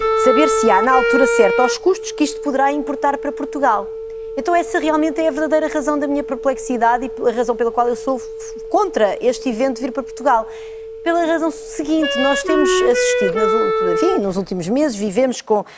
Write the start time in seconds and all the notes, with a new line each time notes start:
0.00 A4
0.89 A#4
1.75 A4
12.01 C#5
12.44 F#4
12.92 B4
13.33 A4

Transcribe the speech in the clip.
Saber se há na altura certa os custos que isto poderá importar para Portugal. Então essa realmente é a verdadeira razão da minha perplexidade e a razão pela qual eu sou contra este evento vir para Portugal pela razão seguinte, nós temos assistido, nas, enfim, nos últimos meses, vivemos com.